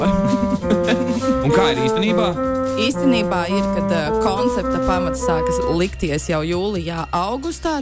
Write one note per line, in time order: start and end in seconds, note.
0.00 0.58 G3
0.61 1.19 F3
1.19 1.47 C4
1.47 1.74 A#3
1.74 2.02 A3
2.06 2.33 F3
2.33 2.91 C4
2.92 3.47 F3
3.47 4.03 G3
4.03 4.32 A3
4.34 4.61 B3
4.61 5.18 C4
5.18 5.76 B3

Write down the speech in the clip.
Un kā ir īstenībā? Īstenībā ir, kad uh, koncepta pamats sākas likties jau jūlijā, augustā.